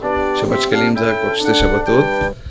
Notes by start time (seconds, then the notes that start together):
0.00 B3 D4 G4 D5
0.47 C4 E5
0.71 D4 F5
0.93 C#4 E4 A4 G5
1.38 D4 F#5
1.85 G3 B4 G5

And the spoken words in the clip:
שבת שקלים זה רק עוד שתי שבתות,